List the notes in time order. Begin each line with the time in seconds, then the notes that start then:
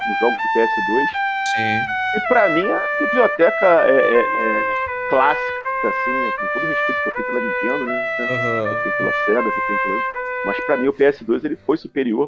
0.00 G5
0.38 A5
1.13 G5
1.88 F#5
2.25 E5
2.62 D5
3.39 E5
3.77 D5
4.14 C5
4.87 B4
5.65 C5
6.37 D5
7.15 B4
7.86 E5
8.64 D5
9.38 C5
10.14 B4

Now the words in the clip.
com jogos de PS2. Sim. E pra mim a biblioteca é, é- é clássica, assim, né? Com todo o respeito que eu tenho pela Nintendo, né? Que eu tenho pela Sega, que eu tenho pela. Mas pra mim o PS2 ele foi superior